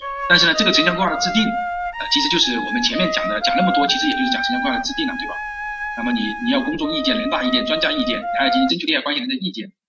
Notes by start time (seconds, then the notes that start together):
0.00 C#5
0.51 D#5
0.98 F5
1.92 A#5
2.41 G#5
2.91 D#5
3.40 F5
3.87 G5
4.85 G#5
6.80 D#5
8.21 F5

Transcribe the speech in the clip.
但是呢，这个城乡规划的制定，呃，其实就是我们前面讲的讲那么多，其实也就是讲城乡规划的制定了，对吧？那么你你要公众意见、人大意见、专家意见，你还要进行征求利害关系人的意见